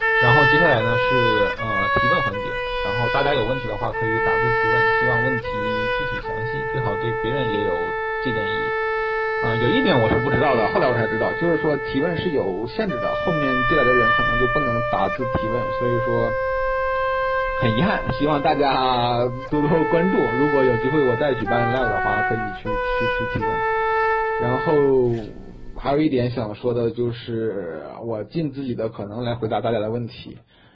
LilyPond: \new Staff \with { instrumentName = "oboe" } { \time 4/4 \tempo 4 = 77 a'4 b'4 cis''4 b'4~ | b'4 a'2 b'4 | a'1~ | a'1~ |
a'8 d''2. c''8~ | c''1~ | c''4 a'2~ a'8 g'8 | fis'4 b'4 a'2 | }